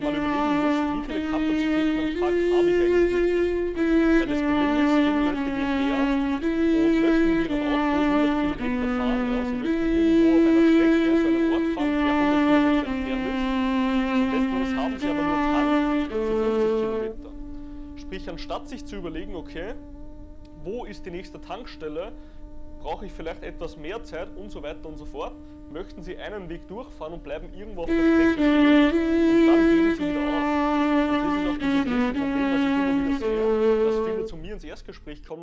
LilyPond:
\new Staff \with { instrumentName = "viola" } { \time 4/4 \tempo 4 = 56 d'4 dis'4 f'4. e'8 | d'4 cis'4 e'4 d'4 | b4 e'2 d'4 | c'2 d'4 a4 |
d'1~ | d'1~ | d'2 e'8 d'8 e'4 | d'4. cis'16 b16 cis'4 a4 | }